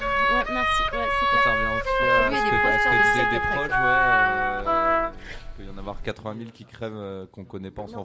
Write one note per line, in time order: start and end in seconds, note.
0.00 0.45 C#5
0.45 0.91 D#5
0.91 1.84 C#5
1.85 2.31 C5
2.31 3.69 G#4
3.69 4.62 F#4
4.65 5.11 E4